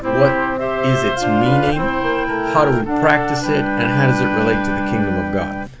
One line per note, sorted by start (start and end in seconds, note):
0.00 1.13 C4
0.00 0.57 E4
0.00 0.59 G4
0.00 0.59 C5
0.58 1.15 G4
0.58 1.44 C5
0.58 1.15 E5
1.15 1.75 D4
1.15 1.73 F4
1.15 1.71 F5
1.44 1.72 B4
1.71 2.02 C4
1.71 2.84 E4
1.71 2.27 C5
1.71 2.84 G5
2.02 2.27 A#3
2.27 2.83 A3
2.27 2.83 A#4
2.84 5.67 D4
2.84 3.44 D4
2.84 3.41 A4
2.84 3.42 F#5
3.41 5.67 G3
3.41 5.67 B4
3.41 5.67 G5